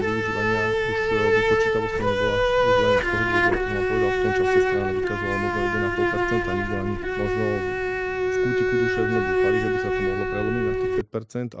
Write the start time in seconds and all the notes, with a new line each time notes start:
0.00 A4
2.01 B4
3.01 F4
3.54 F#4
5.03 F4
7.03 F#4